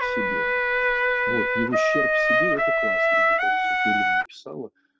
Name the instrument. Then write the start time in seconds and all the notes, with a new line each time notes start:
trumpet
0.00 B4
1.72 D#5
2.57 E5
3.38 F#5